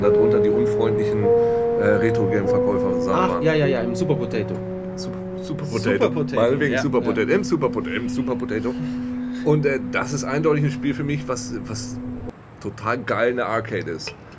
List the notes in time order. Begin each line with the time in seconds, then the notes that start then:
0.00 G#3
1.21 A#3
2.43 B3
3.61 F#3
6.00 B3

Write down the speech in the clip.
da drunter die unfreundlichen äh, Retro-Game-Verkäufer sahen Ach, waren. ja, ja, ja, im Super Potato. Super, Super Super Potato, Meinetwegen ja. Super Ja. Potato. Im Super Potato. Im Super Potato. Und äh, das ist eindeutig ein Spiel für mich, was, was total geil in der Arcade ist.